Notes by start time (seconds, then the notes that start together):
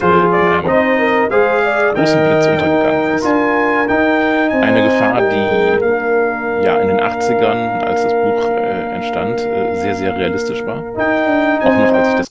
0.00 F3 F4 G#4 C5
0.32 D5
0.64 C4 D#4 C5 D#5
0.98 A#4
1.29 G#3 G#4 C5 F5
1.64 D5
1.94 D#3 A#4 D#5 G5
2.56 D#4 A#4
3.21 D4 F4 G#5
3.88 D#4 G5
4.49 C4 C5 G#5
5.15 G3 A#4 G5
5.48 G#3
5.80 A#3 D4 F5
10.94 D#4 G5
11.25 D4
11.59 C4 C5 G#5
11.92 G5